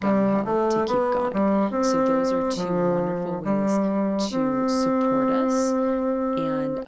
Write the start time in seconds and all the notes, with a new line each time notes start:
0.01 G3
0.44 A3
0.87 B3
1.33 G3
1.70 C4
2.56 F3
3.44 G3
4.29 C4